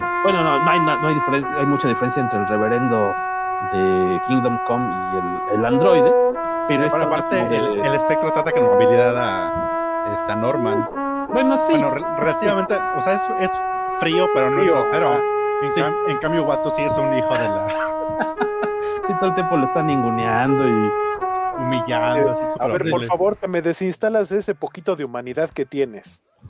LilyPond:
\new Staff \with { instrumentName = "trombone" } { \time 4/4 \tempo 4 = 85 f'2 fis'2~ | fis'1 | b4 e'2 dis'4 | b4 e'2~ e'8 cis'8 |
dis'4 e'4 fis'2 | gis'2. dis'4~ | dis'2 gis'4 fis'4~ | fis'4 gis'4 fis'8 e'8 dis'4 | }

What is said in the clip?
bueno, no, no hay, no, no hay, diferencia, hay mucha diferencia entre el reverendo de Kingdom Come y el, el androide. Pero sí, aparte, de... el, el, espectro trata con movilidad a esta Norman. Uh, bueno, sí. Bueno, re relativamente, sí. o sea, es, es, frío, pero no es grosero. En, sí. cam en, cambio, Watu sí es un hijo de la. sí, todo el tiempo le están ninguneando y. Humillando. Eh, así, a ver, horrible. por favor, te me desinstalas ese poquito de humanidad que tienes.